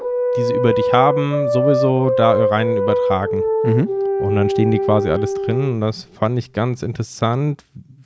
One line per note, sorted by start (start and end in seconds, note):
0.00 1.29 B4
1.29 1.94 D5
1.95 2.55 C5
2.55 3.20 B4
3.21 3.84 A4
3.84 5.78 G4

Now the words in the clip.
diese über dich haben, sowieso da rein übertragen. Mhm. Und dann stehen die quasi alles drin. Und das fand ich ganz interessant.